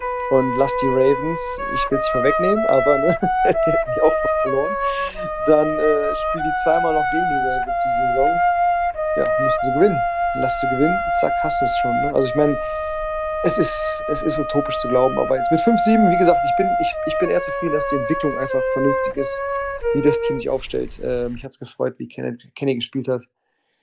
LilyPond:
\new Staff \with { instrumentName = "flute" } { \time 4/4 \tempo 4 = 94 b'2~ b'8 cis''8 dis''4 | e''4 fis''8 e''8 dis''4 cis''4 | dis''2 fis''2 | f''2 dis''4 f''4~ |
f''2. dis''4~ | dis''1 | f''2~ f''8 dis''8 cis''4~ | cis''4 c''4 cis''4 ais'4 | }